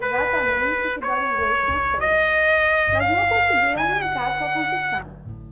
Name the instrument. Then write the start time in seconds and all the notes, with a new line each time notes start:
trumpet
0.00 B4
1.01 C#5
2.00 D#5
3.00 F5
3.76 G#5
4.01 F#5